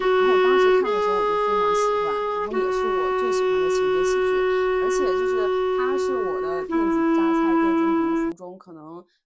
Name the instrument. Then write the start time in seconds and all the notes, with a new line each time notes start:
clarinet
0.00 F#4
0.82 G#4
2.50 F#4
6.68 E4